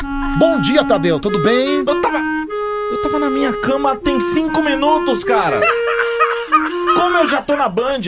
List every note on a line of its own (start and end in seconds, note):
0.01 1.24 C#4
1.25 1.62 G#4
1.62 1.83 F#4
1.85 2.05 F4
2.05 2.46 D#4
2.46 4.00 G#4
4.01 4.42 F4
4.43 4.82 D#4
4.82 5.22 F4
5.22 5.42 G4
5.46 5.65 G#4
5.65 6.48 A#4
6.48 6.68 D#4
6.68 7.30 F4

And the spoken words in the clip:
Bom dia, Tadeu, tudo bem? Eu tava. Eu tava na minha cama tem cinco minutos, cara. Como eu já tô na Band?